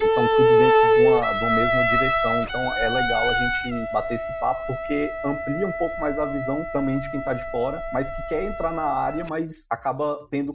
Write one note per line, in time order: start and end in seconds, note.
0.00 1.22 A4
1.22 2.45 E5
2.48 3.70 F#5
3.70 9.27 E5